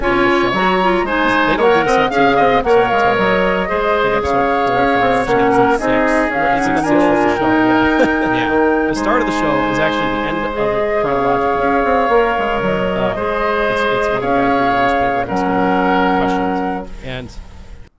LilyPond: <<
  \new Staff \with { instrumentName = "flute" } { \time 4/4 \tempo 4 = 114 gis''4 ais''4 gis''4 fis''4 | f''4 fis''8 f''8 dis''2 | f''2 fis''4 dis''4 | f''8 fis''8 gis''4 g''2~ |
g''4 gis''2. | dis''4 f''2. | dis''2. f''4~ | f''4 fis''2. | }
  \new Staff \with { instrumentName = "oboe" } { \time 4/4 cis''2 c''4 cis''8 dis''8 | f''8 dis''8 cis''2 c''4 | cis''2~ cis''8 ais'8 gis'4~ | gis'4 ais'2.~ |
ais'4 c''2.~ | c''4 cis''2.~ | cis''4 c''2 cis''4~ | cis''4 ais'2. | }
  \new Staff \with { instrumentName = "clarinet" } { \time 4/4 f'4 fis'8 f'8 dis'4 ais'4 | gis'4 ais'2 gis'4~ | gis'2 cis'4 dis'4 | cis'8 dis'8 f'4 dis'2~ |
dis'1 | gis'2. ais'4~ | ais'4 gis'2.~ | gis'4 cis'2. | }
  \new Staff \with { instrumentName = "bassoon" } { \time 4/4 cis'4 fis4 gis4 ais8 c'8 | cis'8 c'8 ais8 gis8 fis4 gis4 | cis4 cis'8 c'8 ais4 c'4 | cis'4 d'4 dis'2 |
dis4 gis2.~ | gis4 cis4 cis'8 c'8 ais8 gis8 | fis4 gis2 cis'4 | cis4 fis2. | }
>>